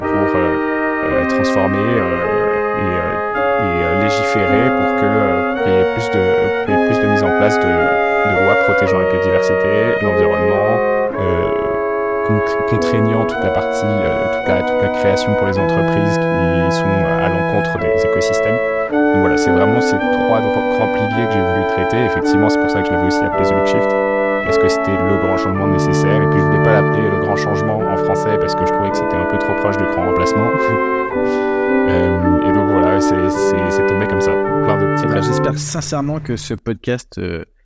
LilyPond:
<<
  \new Staff \with { instrumentName = "trumpet" } { \time 4/4 \tempo 4 = 54 dis''2. f''4~ | f''4 fis''4 gis''8 fis''8 f''4 | dis''2 cis''2 | fis''2 gis''2 |
e''4 fis''4 g''2 | fis''4 e''2 d''4~ | d''4 a'4 b'4 c''4 | b'4 a'4 b'4 a'4 | }
  \new Staff \with { instrumentName = "horn" } { \time 4/4 ais'4 c''2 cis''4~ | cis''2 dis''4. cis''8~ | cis''4 c''4 gis'2 | cis''4 b'2. |
cis''4 a'4 b'4 a'4~ | a'4 b'4 a'8 e'8 fis'4~ | fis'4 a'4 e'4. fis'8 | g'4 fis'4 g'4. fis'8 | }
  \new Staff \with { instrumentName = "trombone" } { \time 4/4 g'2 gis'2~ | gis'4 ais'4 gis'4. ais'16 b'16 | ais'4 gis'8 fis'8 e'2~ | e'4 dis'4 e'2~ |
e'4 d'2 e'4 | d'2 cis'4 a4~ | a4 d'2 c'4 | d'2.~ d'8. c'16 | }
  \new Staff \with { instrumentName = "tuba" } { \time 4/4 dis'4 c'4 gis4 cis'4 | c'4 ais4 c'4 cis'4 | fis4 gis4 cis'4. b8 | ais4 b4 e2 |
a4 d'8 c'8 b4 cis'4 | d'4 g4 a4 d4~ | d4 fis4 gis4 a4 | b8 c'8 d'4 g4 d4 | }
>>